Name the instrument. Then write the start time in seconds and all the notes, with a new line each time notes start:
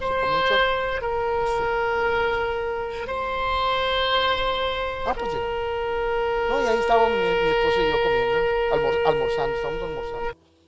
oboe
0.00 C5
1.01 A#4
3.07 C5
5.16 A#4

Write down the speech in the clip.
se come un chorro. Este. Ah, pues llegamos. No, y ahí estábamos mi, esposo y yo comiendo, almorzando, estábamos almorzando.